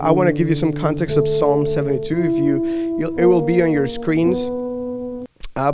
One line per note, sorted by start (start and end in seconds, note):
0.00 1.05 D3
1.08 2.11 A3
2.11 3.16 E4
3.16 4.22 A#3
4.23 5.26 B3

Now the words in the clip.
I want to give you some context of Psalm 72. If you, it will be on your screens. Uh,